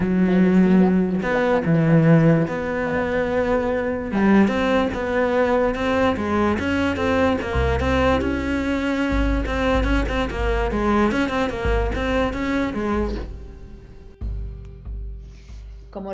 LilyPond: \new Staff \with { instrumentName = "cello" } { \time 4/4 \tempo 4 = 146 fis2. b4 | e2 b2~ | b2 g4 c'4 | b2 c'4 gis4 |
cis'4 c'4 ais4 c'4 | cis'2. c'4 | cis'8 c'8 ais4 gis4 cis'8 c'8 | ais4 c'4 cis'4 gis4 | }